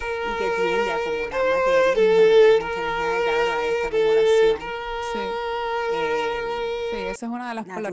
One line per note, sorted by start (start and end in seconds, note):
0.00 1.30 A#4
1.32 1.95 C5
1.95 2.60 A4
2.60 3.90 A#4
3.91 4.56 A4
4.60 7.16 A#4